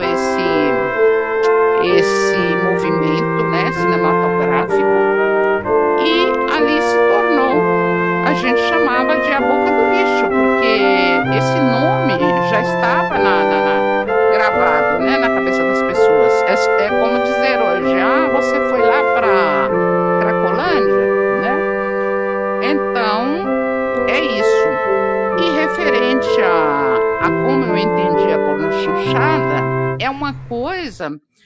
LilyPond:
<<
  \new Staff \with { instrumentName = "trumpet" } { \time 4/4 \tempo 4 = 64 c''2 d''4 c''4~ | c''4 ais'4 c''4 d''4 | c''4 d''8 dis''8 f''4 e''8 f''8 | g''4 a''4 g''4 f''4 |
e''4 f''4 g''4 e''4 | f''8 e''8 d''2.~ | d''4 e''2 d''4 | c''2 b'4 c''4 | }
  \new Staff \with { instrumentName = "horn" } { \time 4/4 g'4 a'4 ais'2 | a'4 g'4 f'2~ | f'2 g'2 | c''2 b'4 c''8 d''8 |
e''8 c''4. d''4 c''4~ | c''2 b'2~ | b'4 c''2~ c''8 b'8~ | b'8 a'8 g'8 a'4 g'4. | }
  \new Staff \with { instrumentName = "trombone" } { \time 4/4 e'4. f'8 g'2 | f'4 d'8 dis'8 d'8 c'8 ais4 | f4 ais8 c'8 d'4 c'8 d'8 | e'4 f'8 e'8 d'4 a'4 |
g'4 a'4 g'2 | f'8 g'8 a'4 g'2~ | g'2 a'4. e'8~ | e'4. d'4 e'16 f'16 e'4 | }
  \new Staff \with { instrumentName = "tuba" } { \time 4/4 c'8 b8 a4 g8 f8 e4 | f4 g4 a4 ais4 | a4 ais4 b4 c'4 | c4 f4 g4 a8 b8 |
c'4 a4 b4 c'8 b8 | a8 g8 f4 g2~ | g4 c'8 b8 a8 g8 fis8 gis8 | a4 e8 f8 g4 c4 | }
>>